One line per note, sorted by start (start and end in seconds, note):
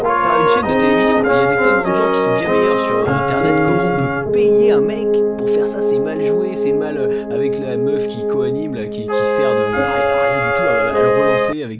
0.00 0.61 A#3
0.00 0.63 F4
0.00 0.63 A#4
0.07 0.62 C#5
0.62 1.23 C4
0.62 1.24 D#4
0.62 1.84 G#4
0.62 1.22 D#5
1.23 1.83 C#4
1.23 1.56 C#4
1.23 1.84 F5
1.56 1.83 C4
1.83 2.44 F#3
1.83 2.44 C#4
1.83 2.45 A#4
1.83 3.05 D#5
2.45 3.05 G#3
2.45 3.06 C4
2.45 9.09 G#4
3.06 3.36 C#3
3.06 4.27 C#4
3.06 4.27 F5
3.39 3.67 D#3
3.67 3.94 F3
3.94 4.24 C#3
4.25 9.70 G#3
4.25 9.08 C4
4.25 9.72 D#5
9.08 11.50 G#4
9.08 9.70 C5
9.72 10.91 C#4
9.72 10.92 C#5
9.72 10.93 F5
10.91 11.52 G#3
10.91 11.53 C5
10.91 11.53 D#5